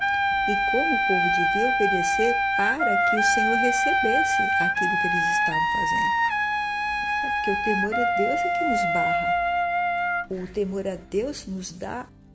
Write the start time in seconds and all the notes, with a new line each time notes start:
0.00 G5
2.78 F5
3.16 G5
4.74 G#5
5.52 A#5
6.29 G#5
7.91 F5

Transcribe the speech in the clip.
E como o povo devia obedecer para que o Senhor recebesse aquilo que eles estavam fazendo. É porque o temor a Deus é que nos barra. O temor a Deus nos dá